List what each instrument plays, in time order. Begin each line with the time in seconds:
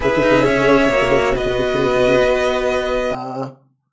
0.00 cello E4, viola G#4, violin B4 E5
0.22 cello D#4
0.44 cello C#4, violin C#5
0.89 cello A#3, viola F#4
1.34 cello B3, violin B4 D#5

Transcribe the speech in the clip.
po těch jednotlivých jakoby, třeba produktových liních. A